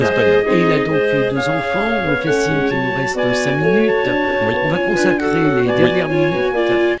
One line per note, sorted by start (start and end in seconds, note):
0.00 0.43 G#3
0.00 0.45 G#4
0.00 0.44 C5
0.00 1.35 D#5
0.44 0.87 C4
0.44 0.88 D#4
0.44 0.89 G#4
0.87 1.32 G#3
0.87 2.23 G#4
0.87 1.33 C5
1.33 2.02 C#4
1.33 3.13 C#5
1.33 2.25 F5
2.05 2.25 B3
2.25 2.48 A3
2.25 2.72 C#4
2.25 2.70 F#5
2.50 2.70 G#3
2.70 3.14 F#3
2.70 4.75 F#4
2.70 3.15 A5
3.14 3.59 B3
3.14 3.60 D5
3.14 3.85 G#5
3.60 4.04 A3
3.60 4.93 C#5
3.87 4.74 A5
4.04 4.27 D4
4.29 4.51 C#4
4.52 4.75 B3
4.74 4.97 C#4
4.74 5.20 F4
4.74 5.18 G#5
4.93 5.41 D4
4.93 5.16 B4
5.18 6.09 F#4
5.18 5.64 A4
5.18 5.64 F#5
5.41 5.64 C#4
5.64 6.08 B3
5.64 6.08 D5
5.64 6.98 G#5
6.08 6.31 C#4
6.08 6.32 F4
6.08 6.53 C#5
6.32 6.51 B3
6.32 6.54 F#4
6.51 6.96 A#3
6.51 6.98 F4
6.51 6.98 D5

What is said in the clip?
espagnole. Et il a donc eu deux enfants. On me fait signe qu'il nous reste cinq minutes. Oui. On va consacrer les dernières minutes